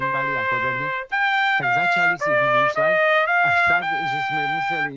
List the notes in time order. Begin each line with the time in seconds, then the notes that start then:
0.00 C5
1.11 G5
1.61 F5
2.20 D5
2.75 D#5
3.26 F5
3.81 G5